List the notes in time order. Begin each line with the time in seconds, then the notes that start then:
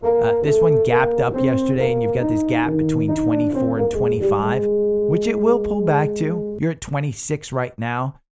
0.02 A#3
0.45 A3
0.89 A#3
1.33 C4
1.79 A#3
2.20 D#4
2.65 D#3
3.08 D#4
3.30 D4
3.53 C4
3.77 A#3
3.93 G#3
4.20 G3
4.42 G#3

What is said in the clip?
Uh, this one gapped up yesterday, and you've got this gap between 24 and 25, which it will pull back to. You're at 26 right now.